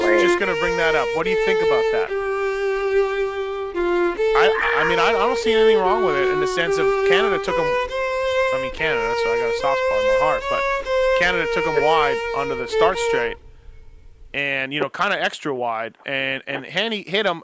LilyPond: \new Staff \with { instrumentName = "violin" } { \time 4/4 \tempo 4 = 144 f'4 ais'2 a'4~ | a'4 g'2.~ | g'4 f'4 a'4 ais'4~ | ais'4 a'4 fis'2 |
g'2 b'4 c''4~ | c''4 ais'2 c''4~ | c''4 cis''4 c''4 ais'4~ | ais'2~ ais'8 a'8 ais'4 | }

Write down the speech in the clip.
I was lane? just going to bring that up. What do you think about that? I I mean I, I don't see anything wrong with it in the sense of Canada took him. I mean Canada, so I got a soft spot in my heart. But Canada took him wide onto the start straight, and you know kind of extra wide, and and Hanny hit him.